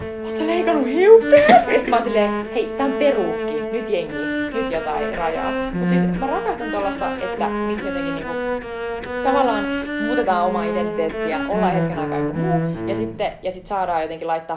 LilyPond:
\new Staff \with { instrumentName = "cello" } { \time 4/4 \tempo 4 = 146 a2. d'8 cis'8 | b8 a8 gis4 a2~ | a2 d'4 c'8 ais8 | a8 ais8 c'4 f4 ais4 |
dis'8 cis'8 c'8 ais8 gis4 cis'4 | b4 ais4 b4 cis'4 | d'4 gis2 a8 cis'8 | fis8 e8 d4 e4 a,4 | }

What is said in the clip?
oot sä leikannut hiukset? ja sitten mä oon silleen, hei, tää on perukki. Nyt jengi, nyt jotain rajaa. Mutta siis mä rakastan tollasta, että missä jotenkin niinku, tavallaan muutetaan omaa identiteettiä, ollaan hetken aikaa joku muu, ja sitten, ja sitten saadaan jotenkin laittaa